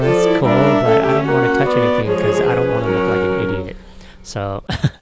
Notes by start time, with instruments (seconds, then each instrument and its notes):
0.00 viola F4, violin A4, clarinet D5
0.07 bassoon F3
0.25 viola E4
0.41 bassoon G3, viola D4, violin A#4, clarinet E5
0.82 bassoon A3, viola C#4, violin A4
1.02 violin G4
1.24 bassoon A#3, violin F#4, clarinet F#5
1.64 bassoon B3, viola B3, clarinet D5
2.04 bassoon F3, viola G#3, violin G#4, clarinet C#5
2.45 viola C#4, clarinet B4
2.82 bassoon F#3, violin F#4, clarinet A#4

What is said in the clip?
that's cool, but I don't want to touch anything because I don't want to look like an idiot. So